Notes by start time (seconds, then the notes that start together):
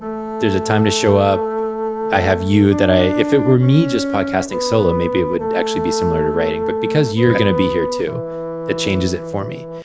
0.00 A3
2.67 D4
3.59 C#4
4.49 B3
5.38 A3
7.15 B3
8.04 E3